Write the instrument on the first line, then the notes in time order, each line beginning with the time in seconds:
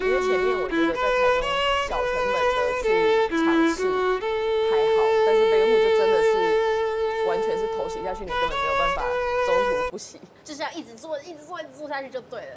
violin
0.00 F#4
0.70 E4
0.94 B4
1.41 C#5
1.90 B4
2.82 A4
3.30 E4
3.78 F#4
4.20 A4
8.28 B4
8.51 C#5
8.99 B4